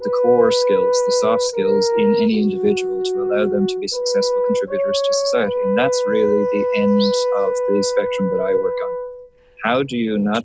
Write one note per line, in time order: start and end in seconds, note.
0.00 1.53 B4
1.53 2.31 A#4
2.32 3.88 F#4
3.91 4.67 B4
4.67 5.43 C#5
5.43 9.33 B4